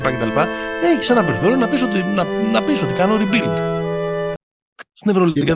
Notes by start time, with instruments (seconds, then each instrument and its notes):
0.00 double bass A3, horn E4, oboe A4, clarinet C5
1.06 double bass F3, horn F4, clarinet D5
2.17 double bass G3, horn G4, oboe B4
2.73 double bass F3
3.28 double bass E3, horn G#4, clarinet E5
3.82 clarinet D5